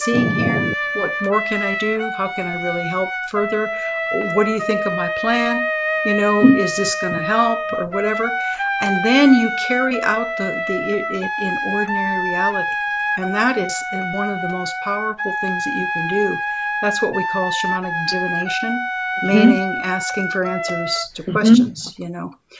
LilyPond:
\new Staff \with { instrumentName = "trumpet" } { \time 4/4 \tempo 4 = 91 d''2 e''4 fis''4~ | fis''4 e''2 dis''4~ | dis''1 | e''8 fis''8 g''4 fis''4 e''4~ |
e''4 gis''4 a''4 gis''4 | fis''2. gis''4~ | gis''2 a''4 gis''4 | fis''2. e''4 | }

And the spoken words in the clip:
seeing here? What more can I do? How can I really help further? What do you think of my plan? You know, is this going to help or whatever? And then you carry out the, the it, in ordinary reality. And that is one of the most powerful things that you can do. That's what we call shamanic divination, mm-hmm. meaning asking for answers to mm-hmm. questions, you know.